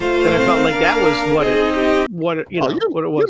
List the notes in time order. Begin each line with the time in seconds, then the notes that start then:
0.00 A3 F4 C5 F5
0.35 C4
0.69 A#3 D4 A#4
1.38 C4 D#4 G#4 D#5
1.74 G4